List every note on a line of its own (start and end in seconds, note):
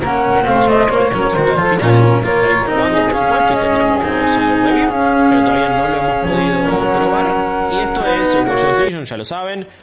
0.00 0.45 A#3
0.00 0.44 C#4
0.00 0.44 A#4
0.00 0.46 F#5
0.44 0.89 A3
0.44 0.65 C4
0.44 1.12 C5
0.44 0.69 F5
0.65 0.88 A3
0.65 0.90 D#5
0.89 1.11 A#3
0.89 1.34 C#5
1.12 1.34 F#3
1.12 1.35 C#4
1.12 1.57 A#4
1.34 1.55 D#3
1.34 1.57 F#4
1.34 1.78 C5
1.55 1.77 F3
1.55 1.79 F4
1.55 1.80 A4
1.79 2.21 A#2
1.79 2.22 C#4
1.79 2.22 F4
1.79 2.25 A#4
2.21 2.66 A#3
2.21 2.65 F4
2.21 2.88 A#4
2.21 2.67 C#5
2.65 3.12 C4
2.65 3.10 D#4
2.65 3.12 D#5
2.89 6.66 G#4
3.12 4.01 C#4
3.12 3.53 F5
3.53 3.98 D#5
4.02 4.91 C4
4.02 4.89 D#4
4.02 4.69 G#5
4.69 4.91 F#5
4.89 8.00 C#4
4.89 6.22 C#4
4.89 6.24 F5
6.22 6.67 F3
6.22 6.68 G#5
6.67 8.03 F#3
6.67 8.00 A#4
6.67 8.89 F#5
8.02 8.44 B3
8.02 8.46 D#4
8.02 8.46 B4
8.44 8.88 A#3
8.44 8.89 F#4
8.44 8.89 C#5